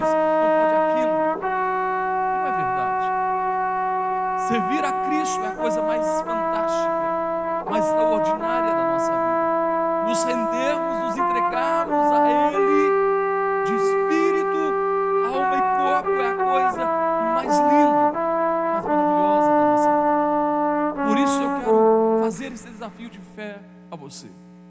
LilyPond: \new Staff \with { instrumentName = "trombone" } { \time 4/4 \tempo 4 = 86 dis'2 fis'2~ | fis'1 | dis'4 e'2 dis'4 | e'1 |
f'8 e'8 d'4 g'2~ | g'2 fis'4 g'8 fis'8 | e'4 d'4 e'4 d'4~ | d'2 cis'4 a4 | }